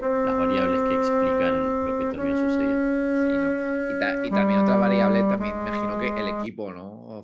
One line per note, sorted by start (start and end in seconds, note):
0.00 2.14 C4
2.16 4.30 C#4
4.30 5.37 G3
5.38 6.45 G#3